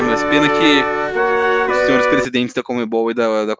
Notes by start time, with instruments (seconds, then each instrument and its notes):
0.00 bassoon D3, cello F#4, trumpet A4 D5
1.12 bassoon A#3, trumpet C#5 F#5
1.66 bassoon B3, trumpet B4 D5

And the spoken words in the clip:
Mas pena que os senhores presidentes da Comebol e da, da